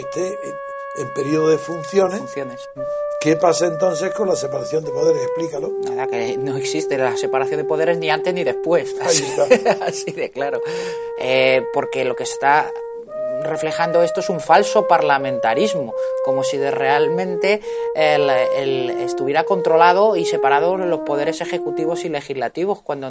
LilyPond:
\new Staff \with { instrumentName = "horn" } { \time 4/4 \tempo 4 = 87 cis''1 | d''2. b'4 | g'1~ | g'2. ais'4~ |
ais'2. dis''4~ | dis''4 c''4 cis''4 c''4 | ais'4 gis'8 ais'8 c''4 f'4 | ais'4 gis'4 dis'4 f'4 | }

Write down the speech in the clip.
esté en, periodo de funciones. funciones. ¿Qué pasa entonces con la separación de poderes? Explícalo. Nada, que no existe la separación de poderes ni antes ni después. Ahí está. Así de claro. Eh, porque lo que está reflejando esto es un falso parlamentarismo, como si de realmente el, estuviera controlado y separado los poderes ejecutivos y legislativos, cuando